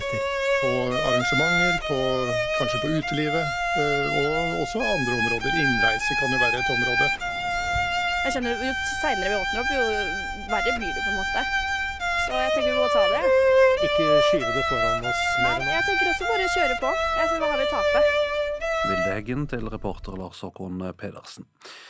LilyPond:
\new Staff \with { instrumentName = "violin" } { \time 4/4 \tempo 4 = 100 cis''4. dis''8 f''4 dis''4~ | dis''4 f''2. | gis''4 g''4 gis''4 g''4 | f''2 g''2~ |
g''4. f''8 g''2 | f''8 dis''8 d''4 c''4 d''4 | e''4 f''4 g''4 f''4 | e''4 d''2 e''4 | }